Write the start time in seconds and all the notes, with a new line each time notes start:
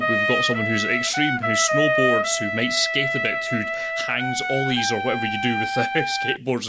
0.00 D#5
0.54 E5
1.12 F#5
1.42 E5
1.68 D#5
2.23 E5
4.18 F#5
4.75 G5